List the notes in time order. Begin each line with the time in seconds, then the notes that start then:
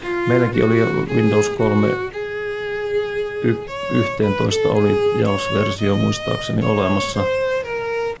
0.03 F4
0.53 F#4
1.07 G#4
1.58 F#4
2.12 G#4
3.67 C#5
4.22 B4
4.49 A4
4.75 G#4
5.24 C#5
5.78 D#5
6.61 C#5
7.14 C5
7.63 A#4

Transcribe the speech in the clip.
Meilläkin oli Windows 3 11 oli JAWS-versio muistaakseni olemassa.